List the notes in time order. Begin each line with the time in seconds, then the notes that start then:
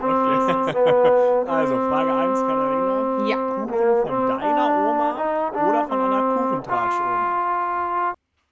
0.00 C4
0.72 B3
1.46 C4
3.69 A#3
4.07 C4
4.40 D4
5.15 D#4
5.53 D4
5.88 C4
6.69 F4